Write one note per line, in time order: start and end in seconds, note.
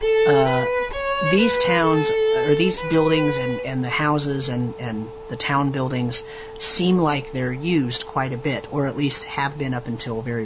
0.01 0.45 A4
0.45 0.90 B4
0.92 1.37 C#5
1.37 1.82 B4
1.82 2.74 A4
2.76 3.67 B4
3.67 10.31 A4